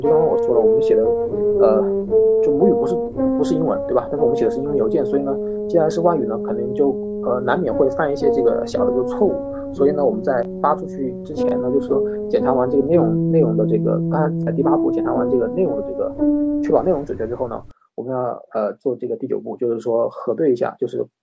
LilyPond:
\new Staff \with { instrumentName = "tuba" } { \time 4/4 \tempo 4 = 115 ais4 a4 ais8 gis8 g4 | a4 ais4 c'4 cis'4 | ais4 gis2.~ | gis2~ gis8. cis'4 ais16~ |
ais8. b4 cis'4 fis4~ fis16~ | fis4.~ fis16 b4 gis4 b16~ | b8. e2.~ e16 | e'4 b4 cis'4 d'4 | }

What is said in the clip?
就刚刚我说了，我们写的，呃，就母语不是不不是英文，对吧？但是我们写的是英文邮件，所以呢，既然是外语呢，肯定就呃难免会犯一些这个小的这个错误。所以呢，我们在发出去之前呢，就是说检查完这个内容内容的这个，刚才在第八步检查完这个内容的这个，确保内容准确之后呢，我们要呃做这个第九步，就是说核对一下，就是